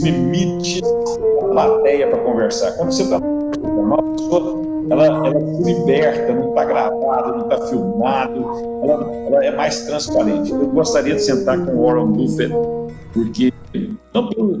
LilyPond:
\new Staff \with { instrumentName = "tuba" } { \time 4/4 \tempo 4 = 149 f2 ais4 a8 g8 | a4 ais2 c'4 | d'4 dis'2. | dis2 ais2~ |
ais1~ | ais1~ | ais4 dis'8 d'8 c'4 ais8 gis8 | g8 f8 dis2 ais4 | }